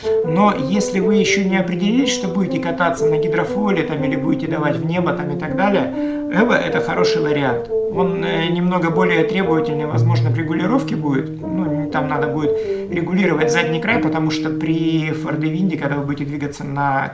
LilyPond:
\new Staff \with { instrumentName = "tuba" } { \time 4/4 \tempo 4 = 121 a8 b8 c'8 b8 a8 g8 f4 | b4 c'4 a4 b4 | c'4 e4 f4 c'4 | d'4 c'8 ais8 a4 ais8 a8 |
g4 f4 a4 ais4 | ais,4 dis2 dis'8 d'8 | c'8 ais8 a8 g8 f4 ais4 | dis1 | }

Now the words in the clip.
Но если вы еще не определились, что будете кататься на гидрофоле там, или будете давать в небо там, и так далее, Эва это хороший вариант. Он э, немного более требовательный, возможно, в регулировке будет. Ну, там надо будет регулировать задний край, потому что при фордевинде, когда вы будете двигаться на